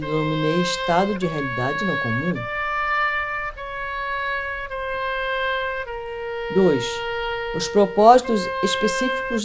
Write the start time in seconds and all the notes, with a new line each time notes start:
0.01 C5
1.20 C#5
2.34 D5
3.56 C#5
4.70 C5
5.86 A#4
8.23 C5